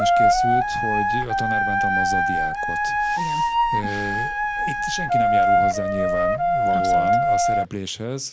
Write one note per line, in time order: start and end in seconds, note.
0.00 0.32 F5
0.32 0.60 F#5
0.60 1.24 G#5
1.28 2.54 G5
2.54 3.17 G#5
3.17 3.80 A#5
3.81 5.08 G#5
5.08 5.72 F5
5.73 6.37 D#5
6.37 7.65 F5